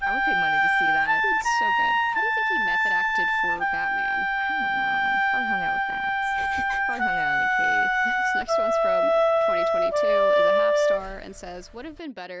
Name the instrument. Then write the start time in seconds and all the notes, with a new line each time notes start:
clarinet
0.00 G5
1.06 A5
1.44 A#5
2.14 A5
3.59 G5
6.98 F#5
8.47 E5
9.91 D5